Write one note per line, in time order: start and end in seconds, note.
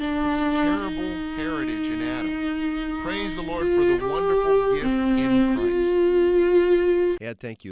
0.00 0.80 D4
0.81 3.59 D#4
3.59 3.99 F4
4.00 4.80 G4
4.82 5.57 C4
5.57 7.17 F4